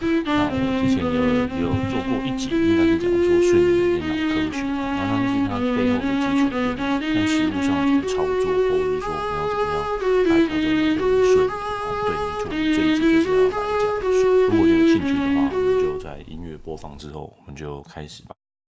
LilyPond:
\new Staff \with { instrumentName = "viola" } { \time 4/4 \tempo 4 = 120 e'8 d'8 c'4 b4 c'4~ | c'4 e'4 f'2 | dis'4 cis'2 b4 | cis'4 b8 cis'8 dis'4 cis'4 |
fis'2 gis'2 | fis'8 e'8 dis'4 fis'4 gis'4~ | gis'4 dis'4 e'8 fis'8 gis'4 | fis'4 e'4 cis'4 fis'4 | }